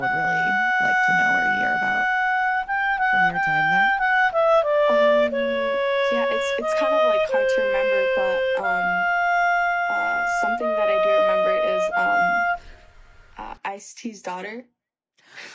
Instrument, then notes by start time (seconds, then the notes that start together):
clarinet
0.00 F#5
2.66 G5
2.98 F#5
3.32 G5
3.98 F#5
4.32 E5
4.63 D5
5.31 C#5
6.61 D#5
7.28 C5
8.61 F5
10.59 D#5
11.90 F5